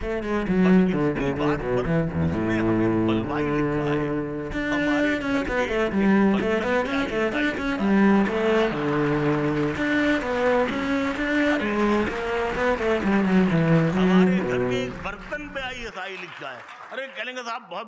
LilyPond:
\new Staff \with { instrumentName = "cello" } { \time 4/4 \tempo 4 = 129 a8 gis8 fis4 d8 cis8 d8 b,8 | e8 e,8 a,2 d4~ | d4.~ d16 d'4. cis'8 b16~ | b16 a8 g4 a8 b8 cis'8 a8 d'16~ |
d'16 cis'8 g4 a4 d4~ d16~ | d4 d'4 b4 cis'4 | d'4 gis4 ais4 b8 a8 | g8 fis8 e4 fis4 b,4 | }